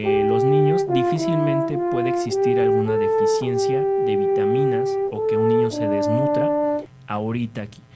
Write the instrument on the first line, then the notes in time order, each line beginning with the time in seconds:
horn
0.03 G4
0.88 F4
1.16 E4
1.71 F4
2.28 G4
2.85 A4
3.42 G4
5.14 A4
5.71 D4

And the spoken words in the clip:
los niños difícilmente puede existir alguna deficiencia de vitaminas o que un niño se desnutra ahorita aquí.